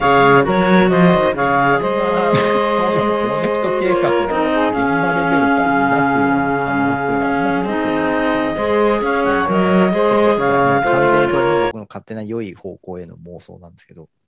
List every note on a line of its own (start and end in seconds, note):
0.00 0.46 C#3
0.00 0.43 G#4
0.00 0.44 C#5
0.00 0.44 F5
0.43 0.91 F#3
0.43 1.34 F#4
0.43 0.89 A#4
0.43 0.89 C#5
0.89 1.13 F3
0.89 1.35 C5
0.89 1.34 D#5
1.14 1.34 D#3
1.34 1.79 C#3
1.34 3.61 G#4
1.34 1.80 C#5
1.34 1.80 F5
1.80 3.84 G#3
1.80 4.05 C5
1.80 3.83 D#5
3.62 3.81 F#4
3.81 4.29 A#3
3.81 4.26 F4
3.81 4.28 C#5
4.05 4.51 A#4
4.28 4.73 C4
4.28 4.72 D#4
4.28 4.73 D#5
4.51 8.56 G#4
4.72 7.65 C#4
4.72 5.63 C#4
4.72 7.66 F5
5.67 7.21 C#3
7.21 7.64 C#4
7.64 8.54 C4
7.64 8.55 D#4
7.64 9.01 D#5
8.55 9.01 G#3
8.55 9.45 G#4
8.55 9.01 C5
9.01 9.46 C#4
9.01 9.92 C#5
9.01 9.24 F5
9.24 9.47 F#5
9.45 9.93 F#3
9.45 9.91 A#4
9.45 10.39 D#5
9.91 10.37 G#3
9.91 10.81 G#4
9.91 10.36 C5
10.36 10.82 C#3
10.36 10.81 C#5
10.36 11.28 F5
10.83 11.29 A3
10.83 11.71 F4
10.83 11.28 C5
11.28 11.71 A#3
11.28 11.71 A#4
11.28 11.71 C#5